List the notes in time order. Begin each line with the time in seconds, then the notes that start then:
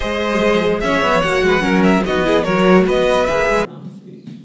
0.00 G#3 G#4 C5 D#5
0.80 C#4 C#5 E5
1.02 B3
1.21 A#3 F#4 F#5
1.42 G#3 B4
1.60 F#3 C#4 A#4
1.82 E5
2.05 B3 D#4 F#4 D#5
2.23 E4 G#4
2.43 F#3 F#4 A#4 C#5
2.86 B3 B4 D#5
3.26 A#3 G#4 E5
3.48 G#3